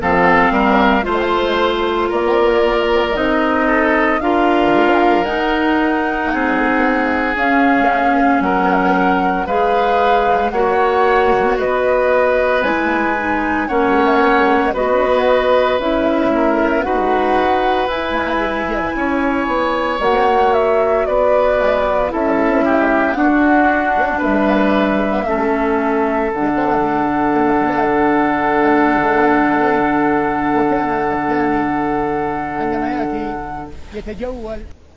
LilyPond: <<
  \new Staff \with { instrumentName = "flute" } { \time 4/4 \tempo 4 = 57 f''4 c''4 d''4 dis''4 | f''4 fis''2 f''4 | fis''4 f''4 fis''4 dis''4 | gis''4 fis''4 dis''4 e''4 |
fis''4 gis''2 fis''8 e''8 | d''4 e''4 fis''4 e''4~ | e''4 fis''2.~ | fis''1 | }
  \new Staff \with { instrumentName = "oboe" } { \time 4/4 a'8 ais'8 c''4 ais'4. a'8 | ais'2 gis'2 | ais'4 b'4 cis''4 b'4~ | b'4 cis''4 b'4. ais'8 |
b'2 cis''2 | b'4 a'8 g'8 fis'4 b'4 | a'1~ | a'1 | }
  \new Staff \with { instrumentName = "clarinet" } { \time 4/4 c'4 f'2 dis'4 | f'4 dis'2 cis'4~ | cis'4 gis'4 fis'2 | e'8 dis'8 cis'4 fis'4 e'4 |
fis'4 e'2 fis'4~ | fis'4 e'4 d'2 | cis'4 d'2.~ | d'1 | }
  \new Staff \with { instrumentName = "bassoon" } { \time 4/4 f8 g8 a4 ais4 c'4 | d'4 dis'4 c'4 cis'4 | fis4 gis4 ais4 b4 | gis4 ais4 b4 cis'4 |
dis'4 e'4 cis'8 b8 ais4 | b4 cis'4 d'4 g4 | a4 d2.~ | d1 | }
>>